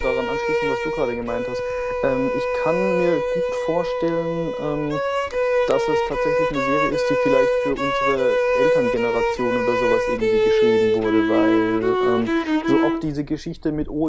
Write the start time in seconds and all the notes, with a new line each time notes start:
0.00 A#4
1.26 B4
4.89 C#5
5.31 B4
5.70 A#4
6.12 B4
6.53 C#5
6.92 B4
7.76 C#5
8.16 B4
8.95 A#4
9.37 B4
10.20 A4
11.04 E4
11.81 F#4
12.26 E4
12.45 D#4
12.63 E4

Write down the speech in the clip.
daran anschließen, was du gerade gemeint hast. Ähm, ich kann mir gut vorstellen, ähm, dass es tatsächlich eine Serie ist, die vielleicht für unsere Elterngeneration oder sowas irgendwie geschrieben wurde, weil ähm, so auch diese Geschichte mit, oh,